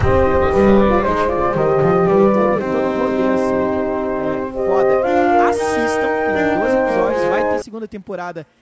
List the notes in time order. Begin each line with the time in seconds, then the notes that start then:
0.00 C4 G4 C5 D#5
0.51 G3 B4
0.79 D5
0.89 F4
1.01 G#3 D#4 C5
1.27 F4 D5
1.54 D#3 G4 D#5
1.81 F3
2.07 G3 B4 D5
2.34 F4
2.57 C4 D#4 G4 C5
4.54 G4 C5 D#5
5.02 D4 F4 F5
5.30 A#4
5.55 D#4 G5
6.34 D4
6.60 C4 C5
6.86 A#3
7.07 G#3 G#5
7.15 F4
7.34 D#4